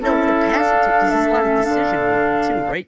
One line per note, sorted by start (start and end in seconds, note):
0.00 0.52 C#4
0.00 0.56 E4
0.00 2.74 A4
0.00 0.58 E5
0.52 1.07 D4
0.52 1.38 D4
0.52 1.10 F5
1.10 1.66 A3
1.10 1.64 E5
1.38 1.63 C#4
1.63 2.74 D3
1.63 2.72 D4
1.63 2.74 F5